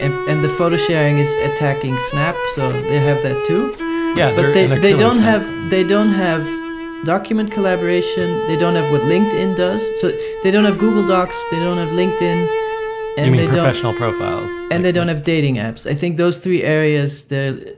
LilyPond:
\new Staff \with { instrumentName = "violin" } { \time 4/4 \tempo 4 = 128 fis'4. gis'8 a'2 | b'8 cis''8 b'8 a'16 gis'16 a'4 gis'4 | e'4 a'4 gis'8 fis'8 e'4~ | e'1 |
a'1~ | a'2~ a'8 g'8 f'4 | ais'4 a'2.~ | a'8 g'8 f'2. | }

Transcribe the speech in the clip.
and and the photo sharing is attacking Snap, so they have that too. yeah, but they they don't stuff. have they don't have document collaboration. They don't have what LinkedIn does. So they don't have Google Docs. They don't have LinkedIn. And you mean they don't professional profiles, and they don't have dating apps. I think those three areas they're